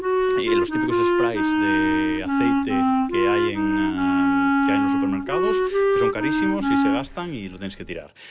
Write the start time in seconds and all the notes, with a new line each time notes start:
0.00 F#4
0.43 F4
0.67 D#4
0.87 F4
1.32 D#4
2.24 C#4
2.65 C4
3.09 F4
3.51 D#4
3.92 C#4
5.26 F#4
5.70 G4
6.15 D#4
6.57 C#4